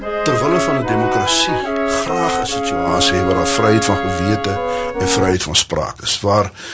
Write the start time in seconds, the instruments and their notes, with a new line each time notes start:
0.00 bassoon G#3, clarinet G#4, oboe C5, flute D#5
0.40 bassoon C#4, oboe C#5, flute E5
0.80 bassoon D#4, clarinet F#4, oboe B4, flute F#5
1.23 bassoon E4, clarinet E4, flute G#5
1.45 bassoon D#4, clarinet F#4
1.61 bassoon C#4, clarinet G#4, oboe C#5, flute E5
2.04 bassoon C4, clarinet A4, oboe D#5, flute F#5
2.47 bassoon C#4, clarinet G#4, oboe C#5, flute F5
4.53 bassoon B3
4.93 bassoon A#3, clarinet C#4, flute F#5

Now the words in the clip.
ter wille van 'n demokrasie graag 'n situasie hê waar daar vryheid van gewete en vryheid van spraak is, waar